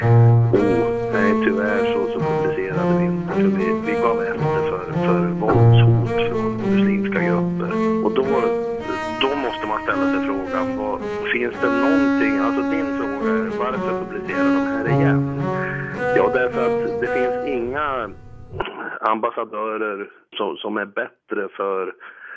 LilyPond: \new Staff \with { instrumentName = "double bass" } { \time 4/4 \tempo 4 = 109 ais,4 ais4 a4 ais4 | dis4 f4 g8 a8 ais4 | dis4 f4 ais,4 ais8 a8 | g4 f4 a4 ais4 |
dis'2 cis'4 c'4 | gis4 cis'2. | a8 gis8 fis4 cis'4 cis4 | fis4 b4 ais4 b4 | }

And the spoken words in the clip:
Oh, nej, tyvärr så, så publicerade vi inte för vi, vi gav efter för, för våldshot från muslimska grupper. Och då, då måste man ställa sig frågan, vad, finns det någonting, alltså din fråga är varför publicerar de här igen? Ja, därför att det finns inga ambassadörer som, som är bättre för